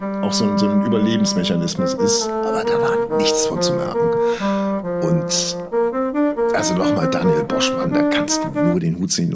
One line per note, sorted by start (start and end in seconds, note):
0.00 1.72 G3
1.76 1.97 C4
1.97 2.19 A#3
2.19 2.62 A3
2.62 3.06 A#3
3.08 3.52 D#3
3.54 3.92 F3
3.92 4.36 A#3
4.39 4.82 G3
4.82 5.70 F3
5.70 5.91 A#3
5.91 6.12 C4
6.12 6.34 D4
6.35 6.57 A#3
6.57 6.79 D#4
6.80 6.99 D4
6.99 7.21 C4
7.22 7.44 A#3
7.48 7.89 C4
7.89 8.27 D4
8.27 8.49 D#4
8.54 8.76 D4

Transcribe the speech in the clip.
auch so ein, so ein Überlebensmechanismus ist. Aber da war nichts von zu merken. Und also nochmal Daniel Boschmann, da kannst du nur den Hut ziehen.